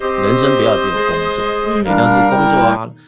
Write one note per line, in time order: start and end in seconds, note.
0.00 0.93 C4
0.00 0.92 G4
0.00 1.84 C5
0.00 1.83 D#5
0.92 1.86 G#3
0.92 1.85 G#4
1.85 2.77 G3
1.85 2.31 D4
1.85 2.77 A#4
1.85 2.30 F5
2.30 2.77 E4
2.30 2.76 G5